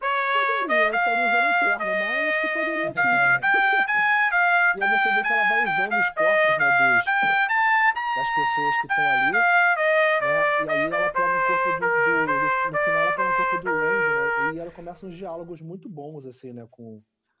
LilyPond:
\new Staff \with { instrumentName = "trumpet" } { \time 4/4 \tempo 4 = 132 cis''4. dis''8 f''2 | dis''2~ dis''8 f''4 g''8~ | g''8 gis''4 f''4 g''4 gis''8~ | gis''8 g''8 f''8 dis''4 f''4 g''8~ |
g''8 a''4 ais''2 g''8~ | g''8 f''4 dis''4 d''4 dis''8 | d''8 c''4. ais'4 c''4 | d''4 c''4 ais'2 | }